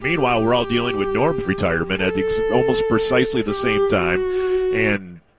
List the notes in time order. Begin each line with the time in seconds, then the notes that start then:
0.01 G4
1.98 A4
3.46 G4
3.96 F#4